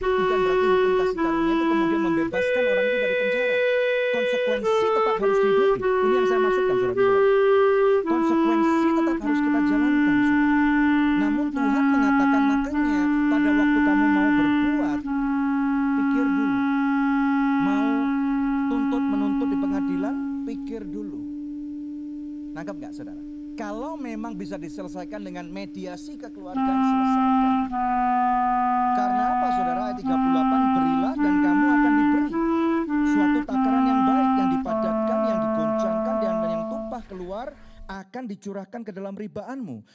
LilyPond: \new Staff \with { instrumentName = "clarinet" } { \time 4/4 \tempo 4 = 52 fis'4 e'4 b'2 | a'8 g'8 fis'4 g'4 e'4 | d'2 cis'4 d'4~ | d'4 cis'2.~ |
cis'2 d'2~ | d'2. c'4 | b2 c'4 d'4 | e'8 d'8 c'4 a2 | }